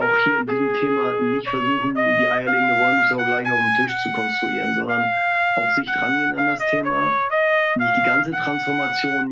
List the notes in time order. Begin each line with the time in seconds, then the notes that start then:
0.00 A#4
0.47 G#4
1.45 C#5
1.95 D#5
2.46 F5
3.17 F#5
3.43 G#5
3.88 F#5
4.88 F5
5.86 F#5
6.36 F5
6.59 D#5
6.84 C#5
7.29 D#5
7.79 F5
8.32 F#5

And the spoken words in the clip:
auch hier in diesem Thema nicht versuchen, die eierlegende Wollmilchsau gleich auf dem Tisch zu konstruieren, sondern auf sich drangehen an das Thema, nicht die ganze Transformation